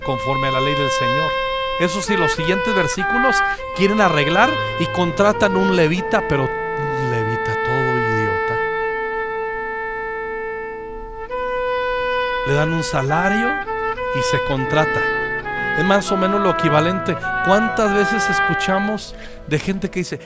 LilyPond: \new Staff \with { instrumentName = "oboe" } { \time 4/4 \tempo 4 = 101 c''2.~ c''8 a'8 | b'4 g'4 c''2~ | c''4 ais'4 a'2~ | a'1~ |
a'2. b'4~ | b'2 g'4 a'8 b'8~ | b'8 a'4. gis'4 e'4~ | e'4 fis'4 g'2 | }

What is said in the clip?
conforme a la ley del Señor. Eso sí, los siguientes versículos quieren arreglar y contratan un levita, pero levita todo idiota. Le dan un salario y se contrata. Es más o menos lo equivalente. ¿Cuántas veces escuchamos de gente que dice,